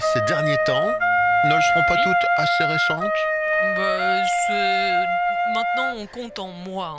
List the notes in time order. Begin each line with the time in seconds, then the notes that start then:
0.00 D#5
0.99 F5
2.99 D#5
3.98 F5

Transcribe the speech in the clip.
ces derniers temps. Ne seront pas Oui. toutes assez récentes? Bah, maintenant on compte en mois.